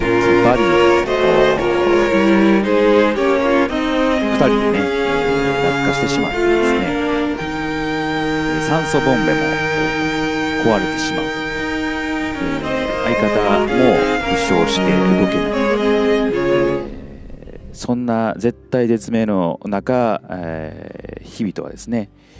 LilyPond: <<
  \new Staff \with { instrumentName = "violin" } { \time 4/4 \tempo 4 = 114 ais'4 cis''4 dis''4 cis''4~ | cis''4 c''4 cis''4 dis''4~ | dis''4 f''2.~ | f''2 g''2~ |
g''1~ | g''1 | dis''2 f''2 | dis''4. cis''8 dis''4 cis''4 | }
  \new Staff \with { instrumentName = "violin" } { \time 4/4 f'4 ais'4 c''4 ais'4~ | ais'4 gis'4 g'8 f'8 dis'4 | gis'1 | f'4 ais'2.~ |
ais'1~ | ais'1 | c''4. ais'8 gis'4 ais'4~ | ais'4 gis'2. | }
  \new Staff \with { instrumentName = "viola" } { \time 4/4 cis'4 f'4 fis'4 f'4 | e'4 dis'4 cis'4 c'4~ | c'4 cis'2. | f'8 c'8 d'4 dis'2~ |
dis'1~ | dis'1~ | dis'4 gis'8 fis'8 f'8 dis'8 cis'4~ | cis'4. c'16 ais16 c'4 f'4 | }
  \new Staff \with { instrumentName = "cello" } { \time 4/4 ais,4 ais4 a4 ais8 gis8 | g4 gis4 ais4 c'4 | gis4 cis'4 cis2 | a4 ais4 dis2~ |
dis1~ | dis2 dis'4. cis'8 | c'8 ais8 gis4 cis'8 c'8 ais8 gis8 | fis4 gis2 cis4 | }
>>